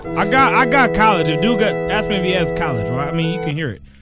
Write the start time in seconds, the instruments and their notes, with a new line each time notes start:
0.00 tuba E3, trombone B3, horn G#4, trumpet E5
3.20 horn A4, trumpet F#5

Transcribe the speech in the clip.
I got I got college. If dude got ask me if he has college, right? I mean, you can hear it.